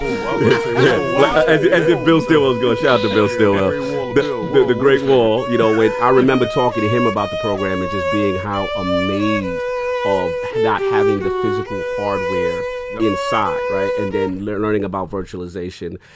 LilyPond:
\new Staff \with { instrumentName = "violin" } { \time 4/4 \tempo 4 = 134 ais'2 cis''4 b'4~ | b'1~ | b'1 | cis''4 b'4 dis''4 cis''4 |
dis''4 cis''2 d''4~ | d''8 cis''8 b'2~ b'8 a'8 | g'4 fis'4 b'2~ | b'4 cis''4 b'4. ais'8 | }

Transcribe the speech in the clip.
Oh, I was gonna say, Yeah, whoa, like, whoa, as, as if. Bill Stillwell was going. to Shout out to Bill Stillwell. the Great Wall of The, Bill. the- Whoa, the Great. Wall. You know, when I remember talking to him about the program and just being how amazed of not having the physical hardware Yep. inside, right? And then lear- learning about virtualization.